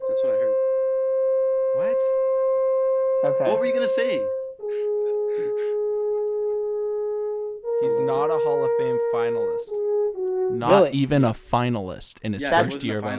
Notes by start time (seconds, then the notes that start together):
0.00 C5
4.59 G#4
7.63 A#4
9.67 G#4
10.14 F#4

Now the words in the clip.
That's what I heard. What? Okay. What were you gonna say? He's Hello? not a Hall of Fame finalist. Not Really? even a finalist in his Yeah, he first wasn't a year of finalist, man.